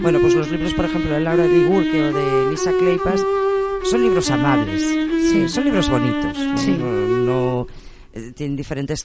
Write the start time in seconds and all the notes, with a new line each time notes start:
0.00 F4
0.43 D#4
1.29 F4
1.70 D#4
2.11 G4
2.56 F#4
2.98 G4
3.81 F#4
4.24 D4
4.66 D#4
5.09 E4
5.52 D4
6.34 C#4
6.79 F#4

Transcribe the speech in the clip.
Bueno, pues los libros, por ejemplo, de Laura Ligurque o de Lisa Kleypas, son libros amables, Mm. Sí. eh, son libros bonitos, ¿no? Sí. No, no, eh, tienen diferentes